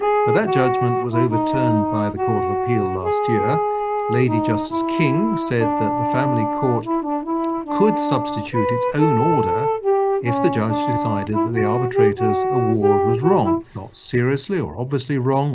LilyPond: \new Staff \with { instrumentName = "saxophone" } { \time 4/4 \tempo 4 = 141 gis'4 fis'4. e'8 dis'4~ | dis'4 fis'2 gis'4~ | gis'2 dis'4 e'4~ | e'4 d'2. |
e'8 d'8 e'4 d'2 | b'4 a'2 g'4 | cis'4 d'4. e'8 fis'4 | g'8 fis'4. g'4 fis'8 e'8 | }